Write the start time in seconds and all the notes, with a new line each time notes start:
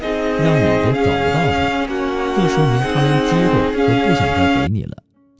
0.00 C4 D#4 G#4 D#5
0.93 C#4 F5
1.87 A#3 F#4 F#5
2.81 C4 D#4 G#4
3.73 C#4 F5